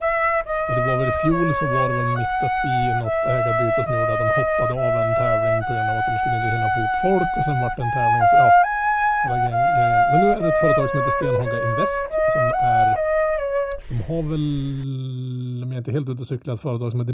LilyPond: \new Staff \with { instrumentName = "flute" } { \time 4/4 \tempo 4 = 139 e''4 dis''2 cis''4~ | cis''4 fis''2 e''4~ | e''4 dis''2 e''4~ | e''4 fis''2.~ |
fis''2 gis''4 f''4 | gis''4. fis''8 f''2 | dis''4 cis''4 b'8 cis''4. | dis''4 fis''4 dis''4 cis''4 | }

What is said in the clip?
Och det var väl i fjol så var det väl mitt uppe i något ägarbyte som gjorde att de hoppade av en tävling på grund av att de skulle inte hinna få ihop folk och sen vart det en tävling och så, ja, hela grejen. Men nu är det ett företag som heter Stenhaga Invest som är de har väl, om jag inte är helt ute och cyklar, ett företag som heter